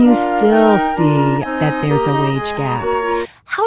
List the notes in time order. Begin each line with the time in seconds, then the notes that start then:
0.00 D4 A#4 F5
0.06 F4
0.47 D#4 G5
0.95 D4 F4 A#5
1.40 C4 D#4 D#5 G#5
1.87 A#3 G4 A#5
2.11 D#4
2.32 G#3 G#4 G#5
2.57 A#5
2.77 A#3 F#4 C#5
3.02 F4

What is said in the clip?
you still see that there's a wage gap. How